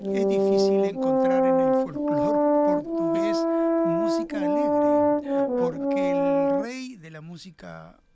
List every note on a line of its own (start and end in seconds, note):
0.00 0.93 G3
0.93 1.88 C4
1.94 2.84 D4
2.84 4.27 E4
4.30 5.23 D4
5.23 5.47 C#4
5.47 5.71 B3
5.72 6.65 C#4